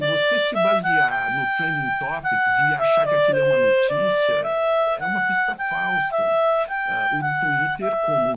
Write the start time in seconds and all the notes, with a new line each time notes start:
0.01 D5
0.54 E5
0.82 F#5
1.09 G5
2.23 F#5
2.79 E5
3.05 D5
3.33 C5
3.88 D5
4.43 E5
4.99 F#5
5.58 G5
6.11 E5
6.67 G5
7.21 F#5
7.81 E5